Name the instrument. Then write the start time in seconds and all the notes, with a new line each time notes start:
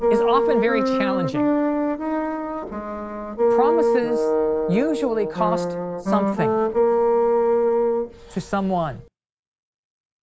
bassoon
0.00 A#3
0.66 C4
1.32 D4
1.98 D#4
2.70 G#3
3.36 A#3
4.01 D#3
5.34 F3
6.05 G3
6.35 A3
6.73 A#3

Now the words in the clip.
is often very challenging. Promises usually cost something to someone.